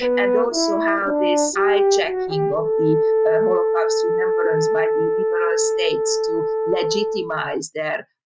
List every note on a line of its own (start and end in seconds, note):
0.00 0.50 B3
0.51 1.03 E4
1.05 1.53 D4
1.53 2.04 G4
2.04 2.30 F#4
2.30 2.55 G4
2.55 7.55 A4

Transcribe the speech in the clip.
and also how this hijacking of the uh, Holocaust remembrance by the liberal states to legitimize their